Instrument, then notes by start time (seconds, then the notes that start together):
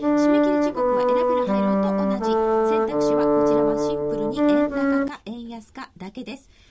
bassoon
0.00 D4
0.75 B3
1.46 G3
2.19 A3
2.88 D3
4.35 D4
4.69 C#4